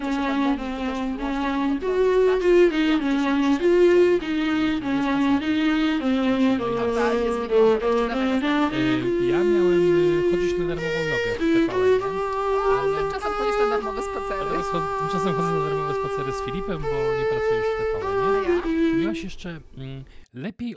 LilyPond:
\new Staff \with { instrumentName = "viola" } { \time 4/4 \tempo 4 = 100 cis'4 c'4 cis'4 fis'4 | f'8 dis'8 cis'4 f'4 dis'4 | cis'4 dis'4 c'4 ais4~ | ais8 a8 ais8 c'8 d'8 dis'8 f'4~ |
f'2 ais'4 e'8 fis'8 | g'2 gis'4 g'4~ | g'1 | a'2 g'8. f'16 e'4 | }